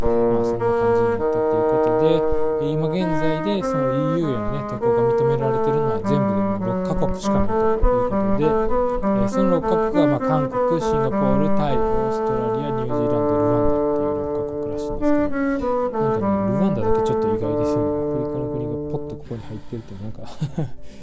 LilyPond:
\new Staff \with { instrumentName = "bassoon" } { \time 4/4 \tempo 4 = 100 ais,4 ais4 dis2~ | dis4 dis'4 c'4 gis4 | ais4 a4 g4 fis4 | g8 a8 b8 g8 a8 b8 g8 c'8 |
a8 d'8 c'8 b8 a8 g4 a8~ | a4. d2~ d8~ | d4 d'8 cis'8 b8 a8 g4 | a4 d2. | }